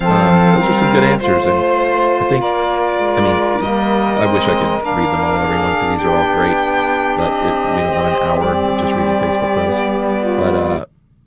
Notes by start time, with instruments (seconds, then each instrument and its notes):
0.00 cello F3, saxophone C4 A4, violin F5
0.58 cello G3, saxophone A#4
1.19 cello A3, saxophone F4 C5, violin C5
2.39 cello A#3, saxophone A#4, violin D5
2.98 cello G#3
3.61 cello G3, saxophone A#3, violin D#5
4.20 cello G#3, saxophone C4
4.80 cello A#3, saxophone D4, violin F5
5.41 saxophone G#4
5.97 cello B3, saxophone G4, violin G5
7.19 cello C4, violin D#5
7.81 saxophone C4
8.40 cello G3, violin D5
9.61 saxophone B3
10.19 saxophone F4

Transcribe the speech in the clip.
Um, those are some good answers, and I think, I mean, look, I wish I could read them all, everyone, because these are all great, but it, we don't want an hour of just reading Facebook posts. But uh,